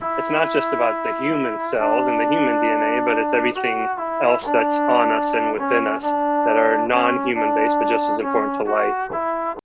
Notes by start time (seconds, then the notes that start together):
0.00 E4
1.79 D4
3.55 F#4
3.97 E4
4.45 D4
5.58 C#4
6.01 D4
6.91 C#4
7.34 D4
8.21 C#4
8.66 F#4
9.12 E4